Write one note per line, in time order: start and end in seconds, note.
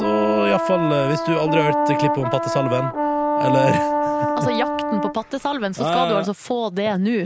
0.00 1.44 E4
1.44 2.18 D4
2.21 2.94 E4
2.94 5.16 D4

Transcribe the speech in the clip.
Og iallfall hvis du aldri har hørt klippet om pattesalven, eller Altså Jakten på pattesalven, så skal du altså få det nå.